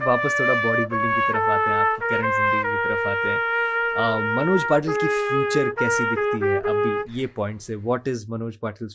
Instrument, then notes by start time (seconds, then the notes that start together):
trumpet
0.00 D5
0.90 C#5
1.33 A4
2.00 A#4
2.22 C5
2.64 A#4
4.86 G#4
5.77 A#4
6.16 G#4
6.41 G4
6.64 G#4